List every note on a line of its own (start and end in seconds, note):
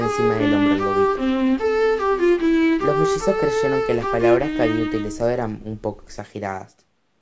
0.00 0.39 G#4
0.39 0.79 D4
0.79 1.17 G4
1.17 1.57 C4
1.59 1.99 A4
1.99 2.19 G4
2.19 2.39 F4
2.39 2.79 E4
2.79 3.19 G4
3.20 4.00 A4
4.01 4.20 G4
4.20 4.40 F4
4.40 5.20 D#4